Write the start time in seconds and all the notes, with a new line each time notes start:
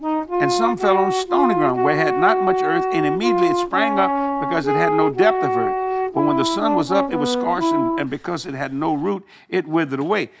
0.00 D#4
0.27 F4
0.76 F#4
1.25 F4
1.72 F#4
3.18 F4
3.67 C#4
4.63 G#4
5.12 F#4
6.11 E4
6.59 D4
6.85 C#4
7.09 B3
7.57 E4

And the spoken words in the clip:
And some fell on stony ground where it had not much earth, and immediately it sprang up because it had no depth of earth. But when the sun was up, it was scorched, and, and because it had no root, it withered away.